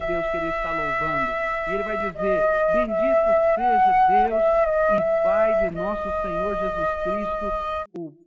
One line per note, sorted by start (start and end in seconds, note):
0.00 2.13 E5
2.15 2.86 D#5
2.87 3.56 E5
3.56 4.28 F#5
4.29 4.65 E5
4.65 4.98 D#5
4.98 5.69 E5
5.74 7.86 D#5